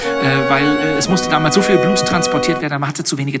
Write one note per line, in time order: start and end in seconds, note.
0.00 1.04 A#3
0.00 1.06 C#4
0.00 1.08 C#5
0.00 1.04 F#5
1.04 2.61 B3
1.04 2.61 F#4
1.04 2.61 B4
1.04 2.61 D#5